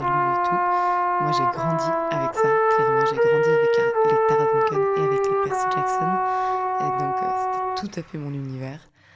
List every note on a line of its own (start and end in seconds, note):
0.00 1.55 F4
1.55 2.34 E4
2.35 3.14 A4
3.15 3.94 A#4
3.94 4.72 A4
4.72 5.49 G4
5.49 7.86 F#4